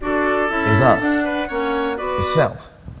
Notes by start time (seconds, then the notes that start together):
0.01 D4 F#4 A4 D5
0.48 C#4 E4 E5
0.98 D4 F#5
1.23 B4
1.48 A#3 C#4 C#5
1.96 B3 F#4 B4 D5